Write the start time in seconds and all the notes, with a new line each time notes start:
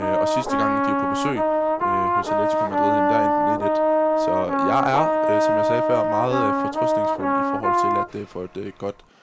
0.00 D#4
0.48 C#4
1.35 D#4
1.80 F4
2.25 D#4
2.71 D4
3.59 D#4
4.47 C#4
4.96 D#4
6.29 C#4
6.73 D#4
7.18 C#4
7.63 F4